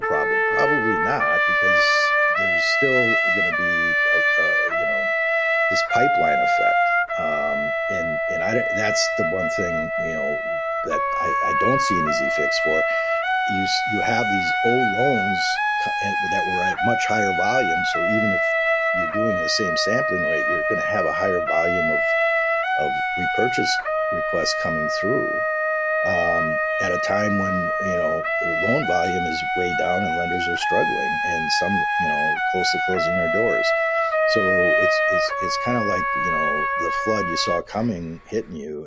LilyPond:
\new Staff \with { instrumentName = "trumpet" } { \time 4/4 \tempo 4 = 51 a'4 d''4 e''4 d''4 | e''4 f''4 e''2~ | e''4~ e''16 cis''4 e''4 fis''8.~ | fis''4~ fis''16 gis''4 fis''4 e''8.~ |
e''16 dis''2 e''4 fis''8.~ | fis''16 dis''2.~ dis''8. | e''8 fis''4. gis''4. fis''8 | e''4 dis''4 cis''2 | }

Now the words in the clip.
problem? Probably not, because there's still going to be a, a, you know this pipeline effect, um, and and I that's the one thing you know that I, I don't see an easy fix for. You you have these old loans that were at much higher volume. So even if you're doing the same sampling rate, you're going to have a higher volume of of repurchase requests coming through. um, at a time when you know the loan volume is way down and lenders are struggling and some you know close to closing their doors. So it's it's it's kind of like you know the flood you saw coming hitting you,